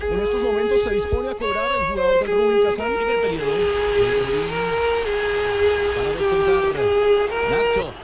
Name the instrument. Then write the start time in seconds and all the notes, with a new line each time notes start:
violin
0.00 G#4
1.40 C#5
1.96 C5
2.26 G#4
2.78 A#4
3.39 G#4
4.49 A#4
5.04 G#4
6.18 G4
6.76 G#4
7.29 A#4